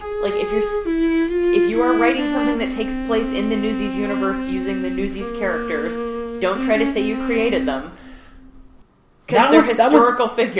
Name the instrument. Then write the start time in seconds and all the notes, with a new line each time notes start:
viola
0.00 G#4
0.85 E4
1.29 F4
1.74 E4
2.16 D4
2.57 C4
5.19 A#3
6.55 C4
6.74 C#4
6.94 C4